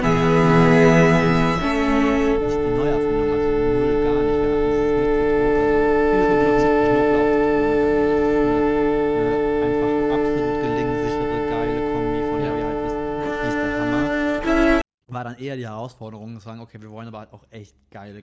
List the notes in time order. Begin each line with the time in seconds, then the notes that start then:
0.00 E3 B3 G#4 E5
1.61 A3 C#4 A4
2.35 D3 D4 F#5
13.26 D4
14.43 C#4 E4 E5